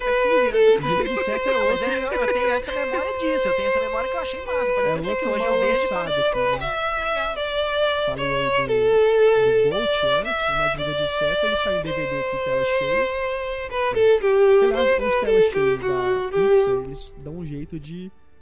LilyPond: \new Staff \with { instrumentName = "violin" } { \time 4/4 \tempo 4 = 114 b'4 a'8 b'8 c''2 | b'4 c''2.~ | c''8 b'4 c''2 d''8 | b'8 e''4. d''4. cis''8~ |
cis''8 a'2 d''4 e''8~ | e''8 d''2 c''4.~ | c''2 b'8 a'8 g'4 | c''8 b'8 a'8 g'8 fis'4 g'4 | }